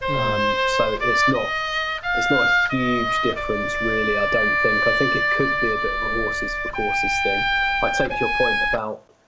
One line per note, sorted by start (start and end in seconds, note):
0.01 0.99 C5
0.99 1.33 D5
1.33 2.01 D#5
2.03 2.69 F5
2.69 3.35 D#5
3.35 6.72 D5
6.74 8.09 G5
8.09 8.77 G#5